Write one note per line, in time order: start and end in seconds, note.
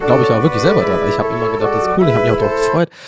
0.00 0.19 D4
0.00 0.78 F#4
0.00 0.40 A4
0.00 1.19 D5
0.19 0.39 C#4
0.40 0.60 B3
0.40 1.19 B4
0.61 0.80 A3
0.80 1.20 G#3
0.80 1.60 E4
1.19 1.60 A3
1.19 1.99 A4
1.19 1.59 C#5
1.60 1.81 G#3
1.60 2.01 F#4
1.60 1.98 D5
1.81 2.01 F#3
1.98 2.41 G#3
1.98 2.78 E4
1.98 2.38 B4
1.98 2.38 E5
2.38 2.78 A3
2.38 2.78 A4
2.38 2.78 C5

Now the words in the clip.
glaube ich auch wirklich selber dran. Ich habe immer gedacht, das ist cool, ich habe mich auch darauf gefreut,